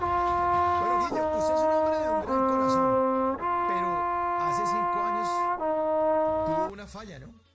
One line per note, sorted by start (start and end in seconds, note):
0.00 1.11 F4
1.13 2.24 D#4
2.27 3.38 C4
3.39 5.58 F4
5.58 6.69 D#4